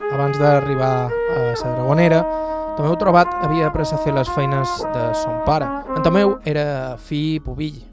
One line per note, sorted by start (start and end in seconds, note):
0.00 1.07 G#4
1.08 1.59 A#4
1.59 3.19 D#4
3.23 3.74 F4
3.74 4.26 D#4
4.26 4.79 F4
4.81 5.58 D#4
5.58 5.85 C#4
5.86 6.40 C4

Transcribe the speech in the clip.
Abans d'arribar a la Dragonera, Tomeu Trobat havia après a fer les feines de son pare. En Tomeu era fill pubill